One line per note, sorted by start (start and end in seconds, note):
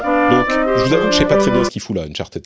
0.00 0.45 B3
0.00 0.44 D4
0.00 0.65 D5
0.00 0.42 F5
0.46 0.88 C4
0.46 0.66 D#4
0.46 0.88 D#5
0.65 0.87 G4
0.65 1.28 C5
0.88 1.30 F3
0.88 1.07 G#4
0.88 1.69 D5
1.07 1.28 D4
1.28 1.69 G3
1.28 1.49 G4
1.28 1.69 B4
1.50 1.69 F4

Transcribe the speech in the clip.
Donc, je vous avoue que je sais pas très bien ce qu'il fout là, Uncharted